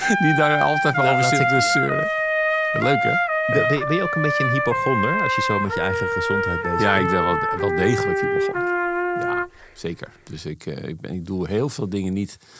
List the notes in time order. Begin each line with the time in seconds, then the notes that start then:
0.00 G5
0.94 F5
1.88 D#5
2.81 F5
3.28 D#5
3.80 D5
4.71 C5
5.69 A#4
6.63 A4
7.58 G4
8.54 F4